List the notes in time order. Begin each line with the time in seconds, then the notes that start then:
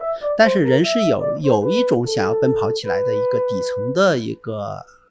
0.00 E5
0.21 D5
0.42 C5
0.63 A#4
0.83 E5
1.20 D5
1.43 C5
1.61 B4
2.04 A4
2.83 B4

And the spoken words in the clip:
但是人是有有一种想要奔跑起来的一个底层的一个